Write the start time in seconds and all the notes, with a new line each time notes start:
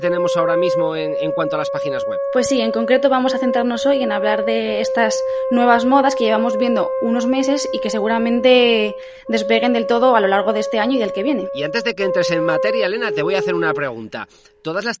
0.00 C5
0.94 C#5
3.22 C5
3.70 C#5
4.65 C5
9.25 C#5
11.98 C5
12.91 G#4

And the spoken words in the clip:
tenemos ahora mismo en, en, cuanto a las páginas web. Pues sí, en concreto vamos a centrarnos hoy en hablar de estas nuevas modas que llevamos viendo unos meses y que seguramente despeguen del todo a lo largo de este año y del que viene. Y antes de que entres en materia, Elena, te voy a hacer una pregunta. ¿Todas las